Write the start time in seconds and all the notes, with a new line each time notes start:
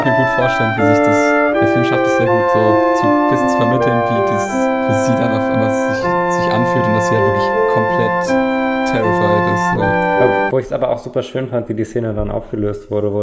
0.00 C#4 E4 E5 A5
0.41 G5
0.76 D4 A4 D5 F5
1.51 E4 G4 G5
1.90 C5
2.25 F4 A5
2.65 E4
3.01 D4 D5
3.38 C4
3.77 A#3 G5
4.14 G3
4.48 C4 E4 C5
6.01 F3 F4 A5
7.17 G3
7.53 A3
7.87 F3
8.25 C4 E4 G5
9.00 F3 F4 A5
9.75 D4 B4 G5
10.15 G3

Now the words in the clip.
ich mir gut vorstellen, wie sich das, der Film schafft es sehr gut, so zu bisschen zu vermitteln, wie das für sie dann auf einmal sich, sich anfühlt und dass sie halt wirklich komplett terrified ist. So. Wo ich es aber auch super schön fand, wie die Szene dann aufgelöst wurde, wo,